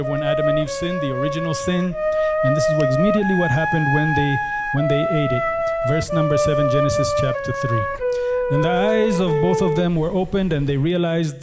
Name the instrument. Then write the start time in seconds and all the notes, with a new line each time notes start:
flute
0.00 D#5
0.64 C#5
1.90 D#5
3.17 G#5
4.77 E5
6.08 D5
7.33 C#5
7.99 B4
9.25 A4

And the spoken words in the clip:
of when Adam and Eve sinned, the original sin. And this is what, immediately what happened when they, when they ate it. verse number 7, Genesis chapter 3. Then the eyes of both of them were opened, and they realized